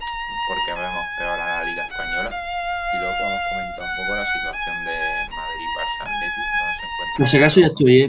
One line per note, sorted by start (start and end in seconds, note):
0.00 0.75 A#5
0.75 1.89 G#5
1.90 2.28 F#5
2.30 3.79 F5
3.79 4.52 F#5
4.52 5.28 G#5
5.30 6.05 A#5
6.05 6.78 G#5
6.78 7.16 A#5
7.19 7.53 G#5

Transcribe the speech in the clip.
porque vemos peor a la Liga Española. Y luego podemos comentar un poco la situación de Madrid, Barça, Atleti, donde se encuentra. por si acaso ya estoy, ¿eh?